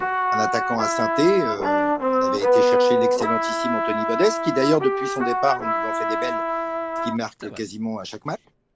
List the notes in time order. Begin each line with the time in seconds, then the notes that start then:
0.00 F#4
0.79 E4
1.63 D4
2.00 C4
2.40 B3
3.21 E4
4.80 G4
5.20 F#4
5.60 E4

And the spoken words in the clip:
un attaquant à synthé. Euh, on avait été chercher l'excellentissime Anthony Bodès, qui d'ailleurs depuis son départ nous en fait des belles, qui marque ah quasiment à chaque match.